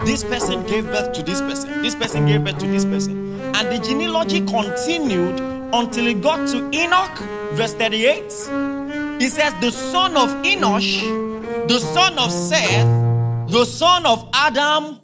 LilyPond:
\new Staff \with { instrumentName = "double bass" } { \time 4/4 \tempo 4 = 142 a8 gis8 fis8 a8 b4 cis'4 | d'4 d4 g2 | c'8 b8 a4 g4 b4 | c'2 gis4 cis'4 |
dis'4 gis2. | cis'4 d'4 dis'4 c'4 | cis'4 g4 a4 ais4 | dis4 f4 ais,2 | }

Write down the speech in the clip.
This person gave birth to this person. This person gave birth to this person. And the genealogy continued until it got to Enoch, verse 38. He says, The son of Enosh, the son of Seth, the son of Adam,